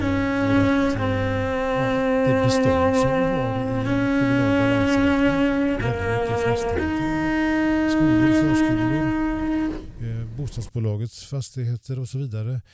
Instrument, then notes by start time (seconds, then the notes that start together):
cello
0.00 C#4
0.97 C4
3.85 C#4
5.80 A#3
6.78 D#4